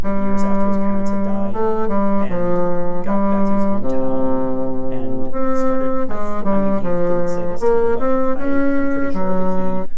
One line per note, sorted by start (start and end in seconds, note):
0.03 1.53 G3
1.53 1.87 A3
1.87 2.25 G3
2.29 3.05 F3
3.05 3.80 G3
3.80 5.31 C3
5.31 6.07 C4
6.08 6.43 G#3
6.43 6.81 G3
6.82 7.58 F3
7.59 7.97 A#3
7.98 8.36 C4
8.37 9.13 C#4
9.13 9.86 F#3